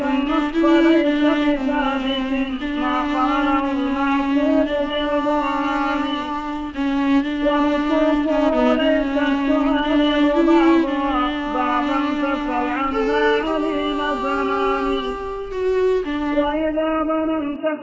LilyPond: \new Staff \with { instrumentName = "viola" } { \time 4/4 \tempo 4 = 116 c'8 d'8 e'4 d'4 c'4~ | c'4 d'2 cis'4~ | cis'4 d'2.~ | d'4 cis'4 d'2 |
cis'8 b8 cis'2 d'4 | e'4 d'2.~ | d'4 a'4 g'2~ | g'2 fis'4 d'4 | }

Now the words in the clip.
النص ليس بثابت ما قاله المعصوم بالبرهان. ونصوصه ليست تعارض بعضها بعضا فسل عنها عليم زمان. وإذا ظننت